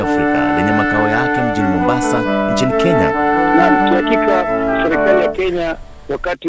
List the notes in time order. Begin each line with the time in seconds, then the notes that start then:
0.00 D3 D4 A4 F#5
1.35 D4
1.57 C#4
1.78 B3 B4
2.01 A3
2.24 G3 E5
2.66 A3 C#4 A4
3.11 D3 D4 F#5
3.33 E3
3.59 F#3
3.78 G3
4.00 A3 E5
4.44 A2 C#4
4.66 G4
4.89 D3 A3 F#4 D5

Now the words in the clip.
Afrika lenye makao yake mjini Mombasa nchini Kenya. Naam, kihakika serikali ya Kenya wakati